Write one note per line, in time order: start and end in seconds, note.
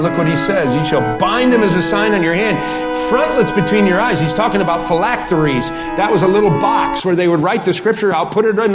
0.00 0.61 C#4
0.00 0.58 E4
0.00 0.60 G#4
0.00 0.61 E5
0.60 0.88 B3
0.60 1.17 D#4
0.60 6.43 B4
0.60 1.17 F#5
0.88 1.17 A3
1.17 1.48 G#3
1.17 2.33 E4
1.17 2.33 G#5
1.48 1.77 F#3
1.77 2.34 E3
2.34 5.25 B3
2.34 5.26 D#4
2.34 5.26 F#5
5.27 7.00 E4
5.27 5.85 E4
5.27 6.44 G#5
5.85 6.43 D#4
6.43 7.00 C#4
6.43 7.00 C#5
6.43 7.00 A5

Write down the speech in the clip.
Look what he says. You shall bind them as a sign on your hand. Frontlets between your eyes. He's talking about phylacteries. That was a little box where they would write the scripture out, put it in